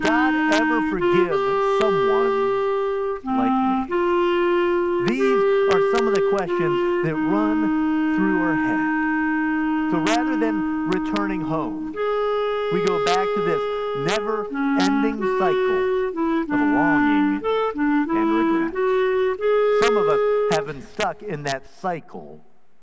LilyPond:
\new Staff \with { instrumentName = "clarinet" } { \time 4/4 \tempo 4 = 93 dis'4. f'8 g'2~ | g'4 c'4 f'2 | g'2 f'4 dis'4~ | dis'1~ |
dis'2~ dis'8 gis'4.~ | gis'2~ gis'8 cis'4 fis'8~ | fis'4 e'8 d'4. a'8 d'8 | e'4 fis'4 gis'2 | }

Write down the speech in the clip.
God ever forgive someone like me? These are some of the questions that run through our head. So rather than returning home, we go back to this never ending cycle of longing and regret. Some of us have been stuck in that cycle